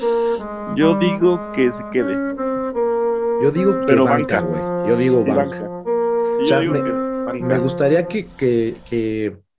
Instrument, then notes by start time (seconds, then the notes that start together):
bassoon
0.00 A#3
0.38 G#3
0.80 G3
1.19 G#3
1.96 C#4
2.36 C4
2.73 A#3
3.55 C4
4.30 F3
5.84 A#3
6.66 C4
7.38 F3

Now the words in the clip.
yo digo que se quede. Yo digo que Pero banca, güey. Yo digo Sí, banca. banca. Sí, O yo sea, digo me- que banca. Me gustaría que, que, que,